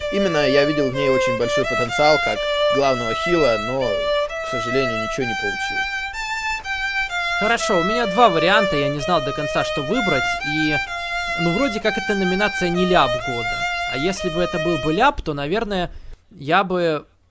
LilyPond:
\new Staff \with { instrumentName = "violin" } { \time 4/4 \tempo 4 = 127 d''2 c''4 d''8 e''8 | f''4 d''4 e''2 | d''4 e''2 g''4~ | g''4 a''4 g''4 f''4 |
e''4 d''2 dis''4~ | dis''4 f''4 g''4 f''4~ | f''4 g''2 dis''4 | f''2 dis''2 | }